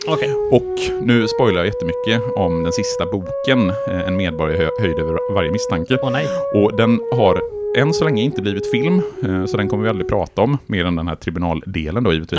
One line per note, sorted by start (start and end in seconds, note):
0.00 0.53 G#4
0.53 1.07 F#4
1.07 1.60 A#4
1.61 3.21 B4
3.21 4.28 C#5
4.29 5.89 B4
5.89 6.69 C#5
6.69 6.95 B4
6.95 7.49 A#4
7.49 8.29 G#4
8.30 8.44 F#4
8.45 9.12 G#4
9.13 10.20 F#4